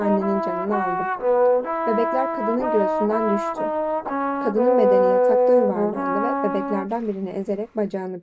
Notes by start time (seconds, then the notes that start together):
0.00 D#4
0.20 E4
0.71 F#4
1.19 B3
1.64 E4
2.61 D#4
3.11 E4
3.56 D#4
4.09 C#4
4.54 B3
5.72 G#3
5.93 C#4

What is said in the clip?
annenin canını aldım. Bebekler kadının göğsünden düştü. Kadının bedeni yatakta yuvarlandı ve bebeklerden birini ezerek bacağını